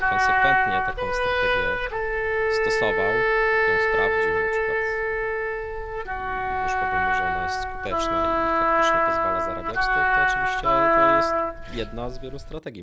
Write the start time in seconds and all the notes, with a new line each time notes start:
0.00 F#4
0.97 B4
1.90 A4
6.05 F#4
7.89 E4
9.74 F#4
10.62 E4